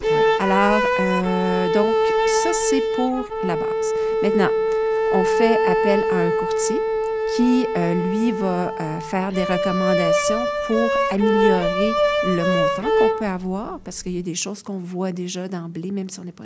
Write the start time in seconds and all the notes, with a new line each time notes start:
0.02 A4
0.40 B4
1.23 A4
3.09 G#4
3.29 A4
9.34 D5
10.72 C#5
11.19 A4
11.60 D5
12.39 C#5
12.83 A4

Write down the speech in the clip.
Ouais. Alors, euh, donc, ça, c'est pour la base. Maintenant, on fait appel à un courtier qui, euh, lui, va euh, faire des recommandations pour améliorer le montant qu'on peut avoir, parce qu'il y a des choses qu'on voit déjà d'emblée, même si on n'est pas